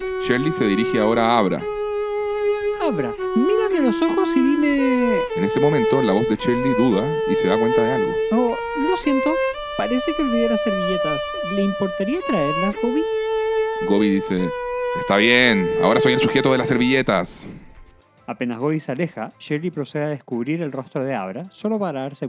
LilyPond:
\new Staff \with { instrumentName = "violin" } { \time 4/4 \tempo 4 = 113 fis'2. gis'4~ | gis'2 fis'4 e'4~ | e'4 b'4 a'2 | b'4 a'2. |
ais'4 c''4 d''2~ | d''2. cis''4 | a'2. b'4~ | b'4 a'2. | }